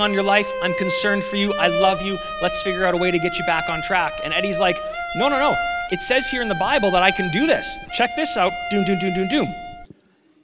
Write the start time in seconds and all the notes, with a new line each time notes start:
0.00 C5
1.47 D5
1.94 D#5
2.95 F5
3.96 D#5
4.93 F5
5.89 G5
7.88 F5